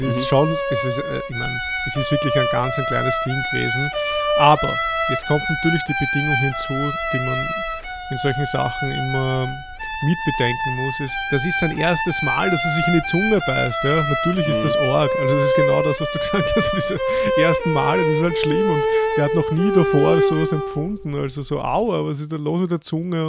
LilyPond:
\new Staff \with { instrumentName = "violin" } { \time 4/4 \tempo 4 = 92 cis''2 fis''4 d''4 | e''4 fis''4 d''4 e''4 | fis''4 g''4 e''2 | fis''2. a''4~ |
a''4 g''4 a''8 g''8 f''4 | g''8 f''8 e''4 d''4 c''4~ | c''8 d''4. c''4 ais'4 | a'2 g'2 | }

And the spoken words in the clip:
ist Mhm. schon, es ist, äh, ich meine, es ist wirklich ein ganz ein kleines Ding gewesen. Aber jetzt kommt natürlich die Bedingung hinzu, die man in solchen Sachen immer mitbedenken muss, ist, das ist sein erstes Mal, dass er sich in die Zunge beißt. Ja? Natürlich ist mhm. das arg. Also das ist genau das, was du gesagt hast. Also diese ersten Male, das ist halt schlimm und der hat noch nie davor sowas empfunden. Also so, aua, was ist da los mit der Zunge?